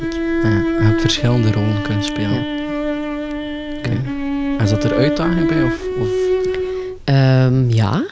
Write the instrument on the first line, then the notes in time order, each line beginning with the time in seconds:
viola
0.00 E4
1.15 D4
4.05 C#4
4.64 D4
5.21 E4
5.79 F#4